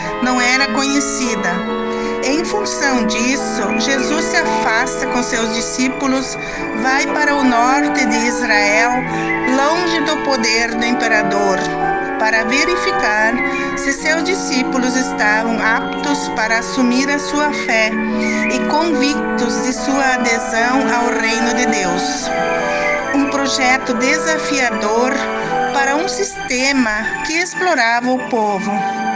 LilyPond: <<
  \new Staff \with { instrumentName = "flute" } { \time 4/4 \tempo 4 = 73 dis''4 e''2 dis''4 | e''1~ | e''4 fis''4 gis''4 a''4~ | a''4 fis''8 f''8 fis''8 gis''4.~ |
gis''4 fis''2. | cis''2 dis''4 b'4 | e''2 fis''4 e''8 d''8 | cis''4 b'4 cis''4 b'4 | }
  \new Staff \with { instrumentName = "oboe" } { \time 4/4 c''4 cis''2 b'4~ | b'1 | a'2 b'4 cis''4~ | cis''4 a'2 d''4 |
cis''4 ais'2.~ | ais'2 b'4 fis'4 | b'4 a'2 gis'4 | e'1 | }
  \new Staff \with { instrumentName = "clarinet" } { \time 4/4 gis'2 fis'2 | gis'1 | e'4 d'2 e'4~ | e'4 fis'2. |
f'4 cis'2. | fis'2. dis'8 cis'8 | b4 cis'4 d'8 cis'8 b4 | a4 gis4 a4 b4 | }
  \new Staff \with { instrumentName = "bassoon" } { \time 4/4 gis4 cis'8 b8 ais4 b4 | e1 | cis'4 d'4 b4 a4~ | a4 d'4. cis'8 b4 |
cis'4 fis2.~ | fis2 b,4 b16 a8. | gis4 a4 d4 e4 | a,4 e4 a4 gis4 | }
>>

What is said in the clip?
não era conhecida em função disso, Jesus se afasta com seus discípulos, vai para o norte de Israel, longe do poder do imperador, para verificar se seus discípulos estavam aptos para assumir a sua fé e convictos de sua adesão ao reino de Deus. Um projeto desafiador para um sistema que explorava o povo